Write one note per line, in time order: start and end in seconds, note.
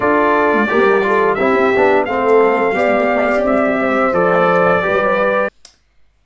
0.00 0.68 D4
0.00 0.67 F4
0.00 0.68 A4
0.00 1.34 D5
0.67 1.38 G3
0.67 1.02 G4
0.67 1.05 A#4
1.03 1.37 F4
1.03 1.35 A4
1.34 1.73 C4
1.34 1.73 E4
1.34 2.04 G4
1.34 2.03 E5
1.76 2.06 B3
1.76 2.07 D4
2.05 2.74 A3
2.05 2.74 C4
2.05 2.76 A4
2.05 3.43 F5
2.74 3.43 B3
2.74 4.12 G4
2.74 3.79 D5
3.44 4.12 C4
3.44 4.14 E5
3.80 4.83 C5
4.12 4.81 F3
4.12 4.82 A4
4.12 5.49 D5
4.82 5.49 G3
4.82 5.49 G4
4.82 5.49 B4